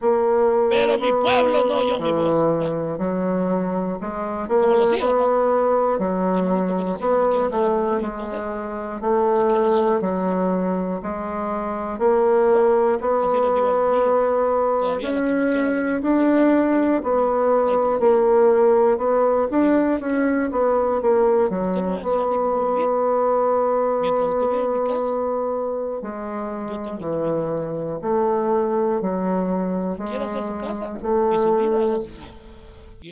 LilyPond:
\new Staff \with { instrumentName = "bassoon" } { \time 4/4 \tempo 4 = 60 ais4 b4 e4 fis4 | gis8 ais8 b4 fis4 b8 a8 | gis4 a4 fis4 gis4 | ais4 b2 cis'4 |
d'4 b4 ais4 b8 d'8 | cis'8 b8 ais8 fis8 b2~ | b2 gis4 e4 | a4 fis4 gis4 a4 | }